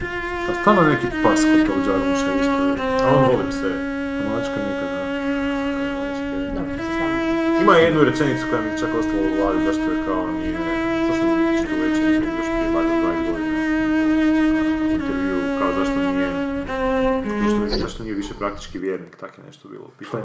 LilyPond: \new Staff \with { instrumentName = "cello" } { \time 4/4 \tempo 4 = 108 f'2 dis'4 cis'4~ | cis'4 c'4 cis'2~ | cis'1~ | cis'16 e'2 dis'4.~ dis'16~ |
dis'2. e'4~ | e'4 dis'4 e'2 | dis'2. cis'4~ | cis'2 c'4 gis4 | }